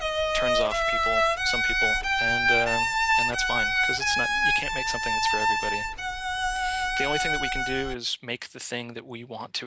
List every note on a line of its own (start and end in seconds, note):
0.00 0.66 D#5
0.70 1.36 E5
1.36 2.02 F#5
2.03 2.66 G5
2.66 3.31 A5
3.33 3.99 F#5
4.00 4.62 G#5
4.62 5.93 A5
5.98 7.94 F#5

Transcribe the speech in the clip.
turns off people, some people, and um, and that's fine because it's not you can't make something that's for everybody. The only thing that we can do is make the thing that we want to